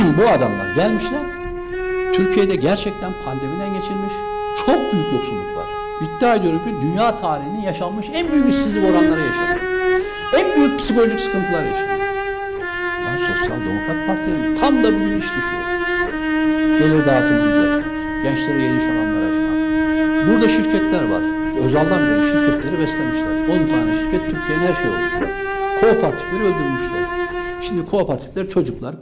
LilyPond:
\new Staff \with { instrumentName = "cello" } { \time 4/4 \tempo 4 = 69 f'2 fis'4 gis'4~ | gis'1~ | gis'4. cis'8 dis'8 f'8 fis'8 gis'8~ | gis'8 g'2 f'4 dis'8~ |
dis'4. f'4 dis'4 d'8~ | d'8 dis'2.~ dis'8~ | dis'4 d'4 dis'2 | f'4 g'4 f'2 | }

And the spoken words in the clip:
bu adamlar gelmişler. Türkiye'de gerçekten pandemiden geçilmiş çok büyük yoksulluk var. İddia ediyorum ki dünya tarihinin yaşanmış en büyük işsizlik oranları yaşanıyor. En büyük psikolojik sıkıntılar yaşanıyor. Lan Sosyal Demokrat Parti'nin tam da bugün iş düşüyor. Gelir dağıtımını düzeltmek, gençlere yeni iş alanları açmak. Burada şirketler var. Özal'dan beri şirketleri beslemişler. 10 tane şirket Türkiye'nin her şey olmuş. Kooperatifleri öldürmüşler. Şimdi kooperatifler çocuklar